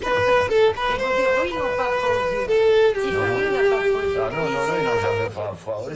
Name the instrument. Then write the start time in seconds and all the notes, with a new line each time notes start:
violin
0.02 B4
0.49 A4
0.76 B4
0.98 C5
1.50 B4
2.47 A4
2.94 G4
4.30 A#4